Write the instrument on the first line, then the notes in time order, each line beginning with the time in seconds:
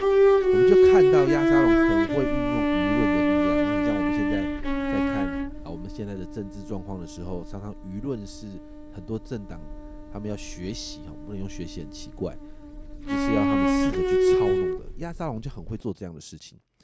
viola
0.00 G4
0.41 F#4
1.26 E4
2.08 D4
4.63 C#4
5.48 D4
13.07 C#4
13.92 F#4